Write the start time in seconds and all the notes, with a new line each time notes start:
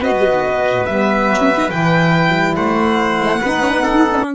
0.00 B3 F#4 B4 D#5
0.85 G3 B3 E5
1.29 F#3
1.70 E3 E4 G5
2.55 A3 C5 F#5
3.41 B3 D#4 B4
3.82 A4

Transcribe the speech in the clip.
reddediyorlar. Evet. Çünkü e, yani biz doğurduğumuz zaman